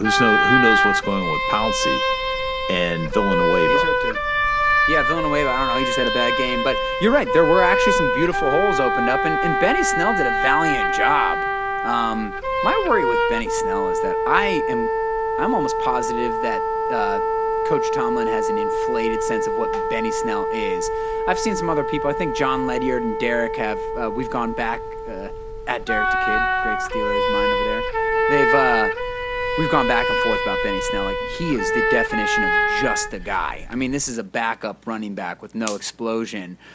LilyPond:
\new Staff \with { instrumentName = "oboe" } { \time 4/4 \tempo 4 = 58 g'4 c''2 b'4 | d''4 c''2 b'4 | g'1 | c''8 ais'8 a'2.~ |
a'1~ | a'1~ | a'4 fis'4 b'4 a'4 | b'2~ b'8 a'8 gis'4 | }